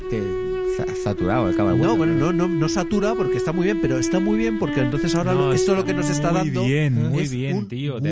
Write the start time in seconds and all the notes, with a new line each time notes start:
0.00 F#4
1.17 E4
2.91 F#4
3.51 E4
4.64 D4
4.93 E4
5.27 F#4
5.83 D4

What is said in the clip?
ya- Que sa- saturado cabo del No, bueno, claro. no, no, no satura porque está muy bien, pero está muy bien porque entonces ahora No, esto lo que nos está muy dando bien, muy es bien, un tío, de